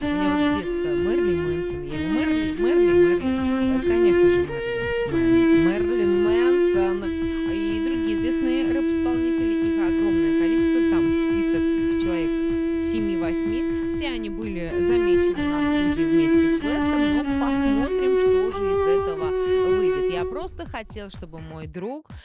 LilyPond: \new Staff \with { instrumentName = "viola" } { \time 4/4 \tempo 4 = 94 d'4 f'2 dis'4 | f'4 c'4 f'4 ais'4 | e'4 f'2 e'4~ | e'1~ |
e'1~ | e'2. f'4 | d'4 e'4 d'4 cis'4 | fis'4 g'4 fis'2 | }